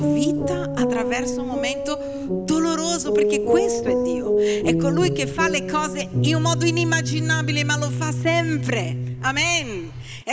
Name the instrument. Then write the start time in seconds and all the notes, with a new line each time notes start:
tuba
0.00 D4
0.40 C#4
0.77 B3
1.51 C#4
2.28 F#3
3.06 G#3
3.46 A#3
3.85 B3
4.23 G#3
4.62 E3
5.00 C#3
5.36 F#3
6.14 B2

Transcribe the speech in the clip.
vita attraverso un momento doloroso perché questo è Dio. È colui che fa le cose in un modo inimmaginabile, ma lo fa sempre. Amen. E